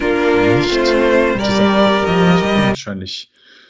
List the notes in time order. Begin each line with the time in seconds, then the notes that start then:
0.00 A#3 D4 F4 A#4
0.68 A3 C4 C5
1.34 G3 G4 A#4 D5
2.05 F3 D#5
2.40 G3